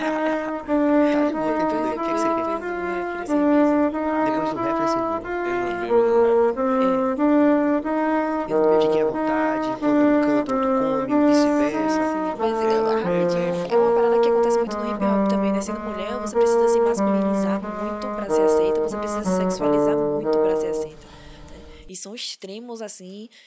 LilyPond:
\new Staff \with { instrumentName = "bassoon" } { \time 4/4 \tempo 4 = 92 dis'4 d'4 dis'4 e'4 | f'4 d'4 dis'4 e'4 | f'4 ais4 c'4 d'4 | dis'4 dis4 dis'4 d'4 |
c'4 d'4 dis'4 a4 | f4 ais4. gis8 g4 | gis4 ais4 g4 gis4 | dis4 gis8 fis8 d4 dis4 | }